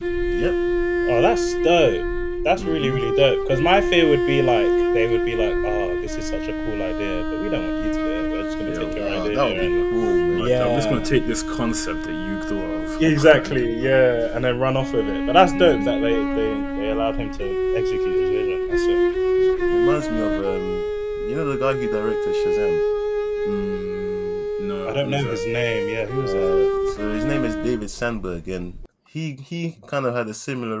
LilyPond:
\new Staff \with { instrumentName = "viola" } { \time 4/4 \tempo 4 = 69 f'2. g'4 | f'2. dis'4~ | dis'2. f'4 | dis'1~ |
dis'4 cis'2. | fis'4. f'8 fis'8 f'8 dis'8 gis'8~ | gis'1~ | gis'4 ais'4 g'4 dis'4 | }